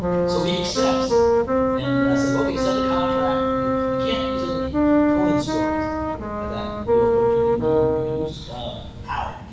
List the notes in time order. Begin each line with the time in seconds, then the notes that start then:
0.00 F3
0.73 C4
1.08 A#3
1.46 C4
1.81 C#4
2.53 C4
4.72 D4
5.46 D#4
6.19 G#3
6.85 A#3
7.59 D#3